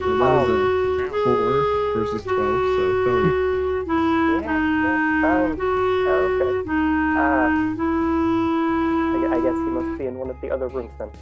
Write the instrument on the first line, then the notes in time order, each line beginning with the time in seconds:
clarinet
0.00 F#4
1.09 G#4
2.25 F#4
3.85 E4
4.43 D#4
5.56 F#4
6.64 D#4
7.75 E4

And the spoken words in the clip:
So that is Um, a four versus twelve, so failure. Yeah, yeah. Um, okay. Uh, I, I guess he must be in one of the other rooms then.